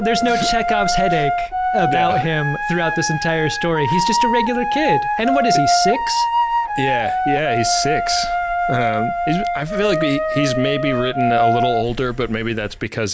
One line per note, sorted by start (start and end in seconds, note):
0.00 1.48 F5
1.49 2.21 F#5
2.21 3.69 G#5
3.73 4.45 A#5
4.45 5.20 G#5
5.23 5.92 F5
5.92 6.66 A#5
6.67 7.01 G#5
7.01 7.38 F#5
7.43 9.65 F5
9.65 11.11 D#5
11.11 11.86 F5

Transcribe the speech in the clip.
there's no Chekhov's headache about Yeah. him throughout this entire story. He's just a regular kid. And what is he, six? Yeah, yeah, he's six. Um, he's, I feel like he, he's maybe written a little older, but maybe that's because